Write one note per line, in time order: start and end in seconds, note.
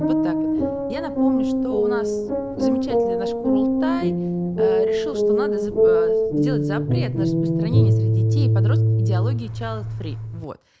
0.00 0.57 D#4
0.59 1.15 C#4
1.15 1.70 C4
1.70 2.27 G#3
2.29 2.57 C#4
2.59 2.88 C4
2.89 3.43 A#3
3.43 4.00 C4
4.00 4.56 F3
4.56 5.13 A3
5.13 5.70 G#3
5.75 6.30 A3
6.30 6.88 D3
6.88 7.14 B2
7.14 7.71 E3
7.71 9.43 A2